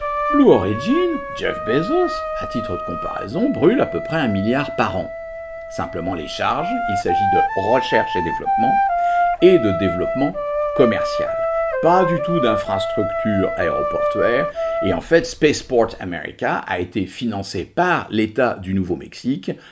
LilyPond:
\new Staff \with { instrumentName = "flute" } { \time 4/4 \tempo 4 = 128 d''4 cis''2 dis''4~ | dis''2. e''4~ | e''1~ | e''2 f''4 g''4 |
a''2 g''4 f''4 | e''2 d''2 | e''4 c''4 d''4 e''4~ | e''4 d''2 e''4 | }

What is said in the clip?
Blue Origin, Jeff Bezos, à titre de comparaison, brûle à peu près un milliard par an. Simplement les charges, il s'agit de recherche et développement et de développement commercial. Pas du tout d'infrastructure aéroportuaire, et en fait Spaceport America a été financé par l'État du Nouveau-Mexique